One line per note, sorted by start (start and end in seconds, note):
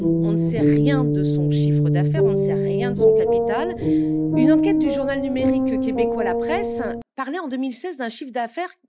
0.00 0.54 E3
0.57 2.15 D3
2.15 2.96 G3
2.98 3.25 A3
3.25 3.79 A#3
3.81 4.32 D#3
4.32 4.83 D#4
4.83 5.37 C#4
5.41 5.95 C4
5.95 7.02 A#3